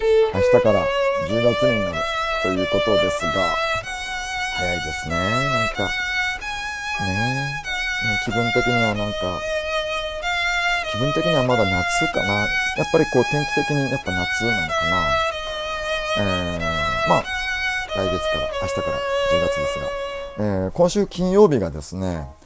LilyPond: \new Staff \with { instrumentName = "violin" } { \time 4/4 \tempo 4 = 94 a'8 b'8 cis''4 d''4 e''4 | d''4 e''4 fis''2 | e''4 fis''4 gis''2 | fis''4 f''4 dis''2 |
f''4 dis''4 f''4 fis''4 | gis''2 fis''4 e''4 | dis''2 e''4 fis''4 | dis''4 cis''2. | }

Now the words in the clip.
明日から 10月になる ということですが早いですねなんか。ねもう気分的にはなんか気分的にはまだ夏かな。やっぱりこう天気的にやっぱ夏なのかな。えーまあ 来月から明日から10月ですが、えー今週金曜日がですね